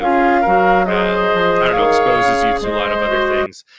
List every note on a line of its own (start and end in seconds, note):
0.00 0.44 C#4
0.00 0.44 F4
0.00 0.41 G#4
0.00 0.85 F5
0.41 1.33 F#3
0.41 0.86 F#4
0.41 0.84 A#4
0.85 3.04 G#4
0.85 1.72 C5
0.85 1.71 D#5
1.33 1.75 F3
1.71 2.18 D#3
1.71 2.59 C#5
1.71 2.58 F5
2.18 2.61 C#3
2.61 3.46 G#3
2.61 3.46 C5
2.61 3.46 D#5
3.06 3.46 F#4